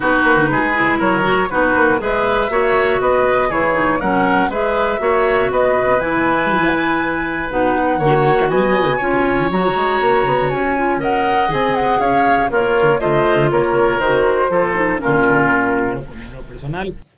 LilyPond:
<<
  \new Staff \with { instrumentName = "flute" } { \time 4/4 \tempo 4 = 120 b'2 cis''4 b'4 | e''2 dis''4 cis''4 | fis''4 e''2 dis''4 | gis''2. fis''4~ |
fis''4 gis''2 ais''4~ | ais''4 gis''4 fis''4 gis''8 fis''8 | f''4 cis''4 dis''4 cis''4 | c''2 ais'2 | }
  \new Staff \with { instrumentName = "oboe" } { \time 4/4 fis'4 gis'4 ais'4 fis'4 | b'4 cis''4 b'4 gis'4 | ais'4 b'4 cis''4 b'4~ | b'1 |
cis''4 dis''4 cis''2~ | cis''2 dis''2 | cis''4 f'4 c''4 ais'4~ | ais'4 a'4 f'2 | }
  \new Staff \with { instrumentName = "clarinet" } { \time 4/4 dis'4. e'4 fis'8 dis'4 | gis'4 fis'2 e'8 dis'8 | cis'4 gis'4 fis'2 | e'2. dis'4 |
fis'2 f'4 fis'4~ | fis'4. f'8 ais'4 gis'4~ | gis'4 ais'4 f'2 | fis'4 f'8 dis'8 cis'2 | }
  \new Staff \with { instrumentName = "bassoon" } { \time 4/4 b8 ais8 gis4 fis4 b8 ais8 | gis4 ais4 b4 e4 | fis4 gis4 ais4 b4 | e2. b4 |
ais4 b4 cis'4 fis8 gis8 | ais8 b8 cis'2 c'4 | cis'4 ais4 a4 ais4 | dis4 f4 ais,2 | }
>>